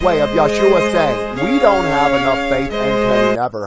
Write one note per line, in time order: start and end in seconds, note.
0.00 1.35 G#3
0.00 3.02 G#4
0.00 1.36 C5
0.00 1.34 D#5
1.35 2.70 C#4
1.35 2.71 C#5
1.35 2.70 F5
2.70 3.36 G#3
2.70 3.36 C5
2.70 3.36 D#5
3.02 3.36 F#4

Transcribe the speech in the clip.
way of Yeshua saying, we don't have enough faith and can never